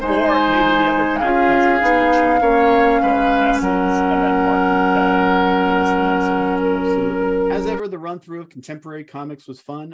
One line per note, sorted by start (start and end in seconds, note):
0.00 1.21 G#3
0.00 1.22 D#4
0.00 1.19 C5
0.00 1.18 G#5
1.18 1.80 C#4
1.18 1.79 F4
1.18 2.39 G#4
1.18 3.58 F5
1.79 2.40 B3
1.79 2.40 D#4
2.40 3.00 A#3
2.40 7.80 C#4
2.40 3.01 C#5
3.02 3.60 G#3
3.02 3.62 B4
3.58 7.80 F#3
3.58 7.80 A#4
3.58 6.58 F#5
6.60 7.80 A#4